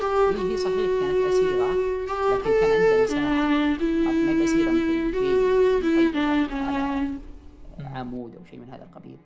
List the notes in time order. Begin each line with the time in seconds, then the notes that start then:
0.00 G4
0.37 F#4
2.07 G4
2.44 A4
3.09 D4
3.79 E4
5.13 F#4
5.82 E4
6.13 D4
6.49 C#4